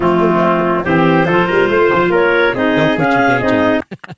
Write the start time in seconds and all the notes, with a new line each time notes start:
0.00 F3 A3 C4 F4
0.83 E3 C4 G4 C5
1.26 F3 F4 A4
1.46 G3 A#4
1.69 A3 C5
1.93 F3
2.09 A#3 A#4 C#5
2.54 C4 D#4 G#4 D#5
2.98 C#4 F5
3.39 C4 D#4 D#5